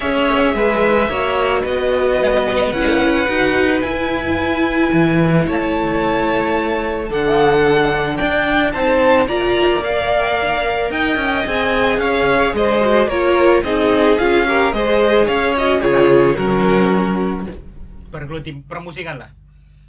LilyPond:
<<
  \new Staff \with { instrumentName = "violin" } { \time 4/4 \tempo 4 = 110 e''2. dis''4~ | dis''4 fis''2 gis''4~ | gis''2 a''2~ | a''4 fis''2 g''4 |
a''4 ais''4 f''2 | g''4 gis''4 f''4 dis''4 | cis''4 dis''4 f''4 dis''4 | f''8 dis''8 cis''4 ais'2 | }
  \new Staff \with { instrumentName = "violin" } { \time 4/4 cis''4 b'4 cis''4 b'4~ | b'1~ | b'2 cis''2~ | cis''4 a'2 d''4 |
c''4 d''2. | dis''2 cis''4 c''4 | ais'4 gis'4. ais'8 c''4 | cis''4 gis'4 fis'2 | }
  \new Staff \with { instrumentName = "viola" } { \time 4/4 gis'2 fis'2~ | fis'4 e'4 fis'4 e'4~ | e'1~ | e'4 d'2. |
dis'4 f'4 ais'2~ | ais'4 gis'2~ gis'8 fis'8 | f'4 dis'4 f'8 g'8 gis'4~ | gis'8 fis'8 f'4 cis'2 | }
  \new Staff \with { instrumentName = "cello" } { \time 4/4 cis'4 gis4 ais4 b4~ | b4 cis'4 dis'4 e'4~ | e'4 e4 a2~ | a4 d2 d'4 |
c'4 ais2. | dis'8 cis'8 c'4 cis'4 gis4 | ais4 c'4 cis'4 gis4 | cis'4 cis4 fis2 | }
>>